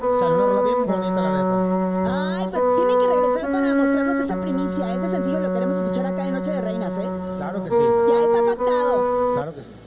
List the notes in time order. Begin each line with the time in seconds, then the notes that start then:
0.00 B3
0.86 F#3
2.52 B3
3.41 C#4
4.28 F#3
7.69 A#3
8.57 B3